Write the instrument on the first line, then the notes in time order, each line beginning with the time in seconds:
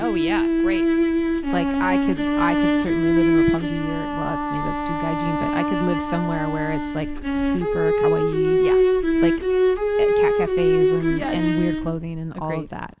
viola
0.00 E4
1.43 C#4
2.17 D4
2.87 E4
3.60 D4
7.22 C#4
7.60 G#4
8.32 F#4
9.03 E4
9.41 F#4
9.76 G#4
10.46 F#4
11.02 E4
11.21 D#4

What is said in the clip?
Oh yeah, great. like I could, I could certainly live in Roppongi or well, maybe that's too gaijin, but I could live somewhere where it's like super kawaii. Yeah. like uh, cat cafes and Yes. and weird clothing and all of that.